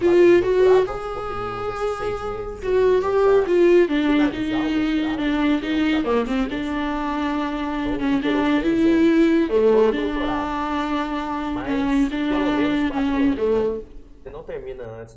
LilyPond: \new Staff \with { instrumentName = "viola" } { \time 4/4 \tempo 4 = 139 f'4 fis'4 gis'2~ | gis'2 fis'4 g'4 | f'4 d'4 dis'2 | d'4 dis'4 ais8 c'8 d'4~ |
d'2~ d'8 cis'8 d'4 | e'2 a4 d'4~ | d'2. cis'4 | d'2 cis'4 a4 | }